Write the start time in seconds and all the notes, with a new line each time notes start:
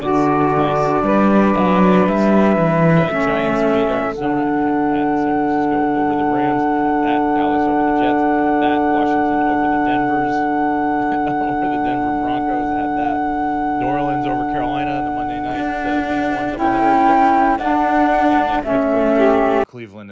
0.00 D3 D4 F#4 D5
1.02 G3 B4
1.56 F#3
2.07 G3 E5
2.56 E3
3.08 A3 C#4 A4
4.13 D3 D4 F#5
15.54 D4
16.54 C#4 E4 G5
17.57 D4 F#5
18.63 A3 C#4 E5
19.15 G4